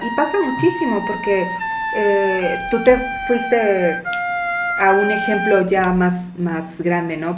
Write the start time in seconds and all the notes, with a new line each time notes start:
0.00 A#5
1.59 A5
2.41 G5
4.04 F5
4.86 G5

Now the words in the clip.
Y pasa muchísimo porque eh, tú te fuiste a un ejemplo ya más, más grande, ¿no?